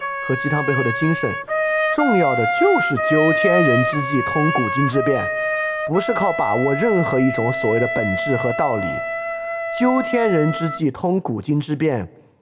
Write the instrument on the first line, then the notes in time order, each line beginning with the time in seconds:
trumpet
0.00 C#5
1.47 D#5
1.98 F5
2.96 D#5
3.92 C#5
4.92 D#5
5.93 E5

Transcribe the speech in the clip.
和鸡汤背后的精神，重要的就是究天人之际，通古今之变。不是靠把握任何一种所谓的本质和道理，究天人之际，通古今之变。